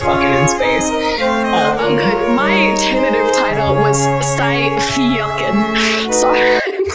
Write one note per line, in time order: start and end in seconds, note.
0.00 0.57 C#4
0.00 0.59 F4
0.00 0.88 G#4
0.00 0.57 C#5
0.57 1.16 C4
0.57 1.18 D#4
0.57 1.16 D#5
0.89 1.18 A#4
1.16 1.74 A3
1.16 1.77 C4
1.16 1.78 C5
1.16 1.44 F5
1.44 1.73 D#5
1.74 2.03 A#3
1.74 2.37 F4
1.74 2.95 A#4
1.74 2.93 C#5
2.05 2.35 G#3
2.36 2.94 G3
2.36 3.54 D#4
2.93 3.50 G#3
2.93 6.02 G#4
2.93 3.52 C5
3.50 5.41 C#3
3.50 6.04 C#4
3.50 4.85 C#5
4.86 6.03 E5
5.45 6.60 A3
6.02 6.60 D#4
6.02 6.60 F#4
6.02 6.60 B4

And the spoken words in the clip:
Fucking in space. Um, Oh, good. My tentative title was Sci Fucking. So I'm